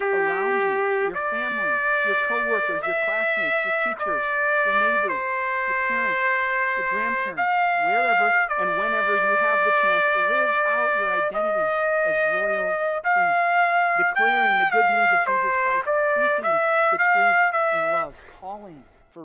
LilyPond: \new Staff \with { instrumentName = "trumpet" } { \time 4/4 \tempo 4 = 106 g'2 d''2~ | d''4 e''2 d''4~ | d''4 c''2.~ | c''4 f''2 d''4~ |
d''1 | dis''2. f''4~ | f''4 g''4 f''4 c''4 | d''4 e''4 f''4 e''4 | }